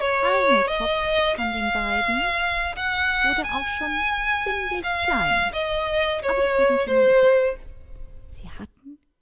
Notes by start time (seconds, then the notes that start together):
0.00 C#5
0.67 D#5
1.37 F5
2.76 F#5
3.43 G#5
4.83 F5
5.53 D#5
6.22 C#5
6.87 C5